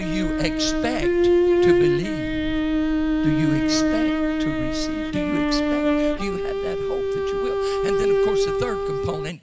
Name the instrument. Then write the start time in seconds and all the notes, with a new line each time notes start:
viola
0.00 D#4
1.01 F4
2.02 D#4
5.13 D4
6.18 G4